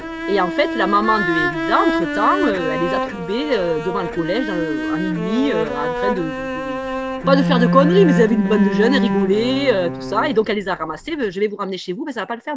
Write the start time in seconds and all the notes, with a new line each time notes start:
0.00 E4
1.03 F4
1.53 E4
2.03 D4
2.57 C4
3.10 A#3
4.14 D#4
5.15 A3
5.67 B3
6.16 C4
7.23 F3
8.27 G3
9.30 C3